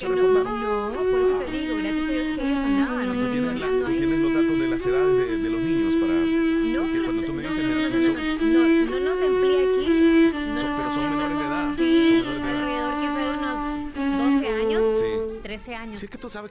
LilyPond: \new Staff \with { instrumentName = "viola" } { \time 4/4 \tempo 4 = 125 fis'4 gis'4 fis'4 dis'4~ | dis'4 cis'4 b4. fis'8 | e'2 fis'4 e'4~ | e'2.~ e'8 dis'8~ |
dis'8 e'8 dis'8 e'4 fis'4.~ | fis'8 e'4 d'2~ d'8~ | d'8 e'4 d'2~ d'8~ | d'4 cis'4 a2 | }